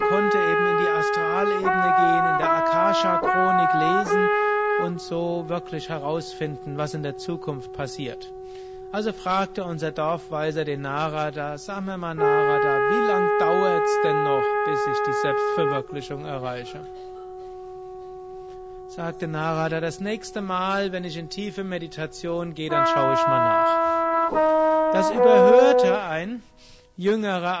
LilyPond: \new Staff \with { instrumentName = "trombone" } { \time 4/4 \tempo 4 = 74 gis'2 fis'4 e'4 | fis'4 gis'4 fis'2~ | fis'1~ | fis'2. gis'4~ |
gis'2.~ gis'8 fis'8~ | fis'1~ | fis'1 | e'2 dis'4 b4 | }